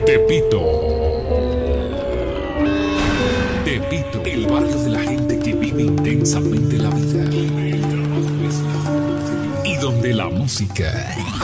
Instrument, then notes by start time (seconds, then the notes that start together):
tuba
0.00 A3
0.60 A#3
1.27 B3
1.90 C#4
2.53 D4
3.16 B3
3.77 C#4
4.43 D4
5.70 D3
8.85 D4
9.49 C#4